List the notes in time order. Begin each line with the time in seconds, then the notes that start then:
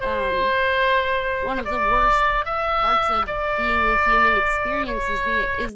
0.00 C5
1.64 D5
2.45 E5
3.27 D5
4.86 C#5